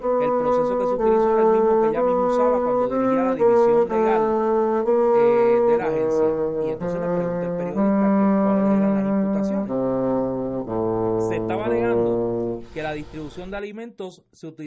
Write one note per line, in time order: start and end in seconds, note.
0.00 0.97 B3
0.97 1.93 A3
1.93 2.88 B3
2.88 3.37 C4
3.37 3.86 A#3
3.88 4.84 A3
4.84 5.80 A#3
5.80 6.77 D#3
6.79 7.74 F3
7.74 9.66 G3
9.66 10.63 C3
10.65 11.62 A2
11.62 12.59 A#2